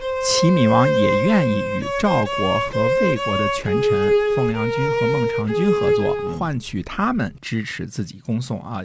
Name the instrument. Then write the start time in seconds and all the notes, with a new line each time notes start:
violin
0.00 C5
1.81 C#5
2.04 C5
2.25 C#5
2.72 C5
3.16 C#5
3.65 G#4
4.53 A#4
5.47 G#4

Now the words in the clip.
齐闵王也愿意与赵国和魏国的权臣奉阳君和孟尝君合作，换取他们支持自己恭送啊。